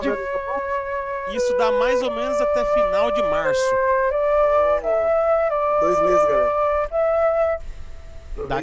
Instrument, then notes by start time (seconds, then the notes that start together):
flute
0.00 C#5
1.34 B4
2.05 D5
3.43 C5
4.11 D5
4.82 E5
5.50 D5
6.90 E5